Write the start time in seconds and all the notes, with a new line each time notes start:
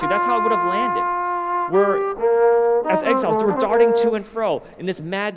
0.00 F4
1.72 G4
2.18 A#3
2.84 D#4
3.03 C4
3.26 A3
3.49 D4
3.55 C4
3.69 A#3